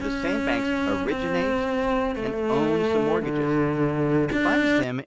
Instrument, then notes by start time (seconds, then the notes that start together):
cello
0.00 C#4
1.09 C4
2.15 A3
3.21 D3
4.32 D4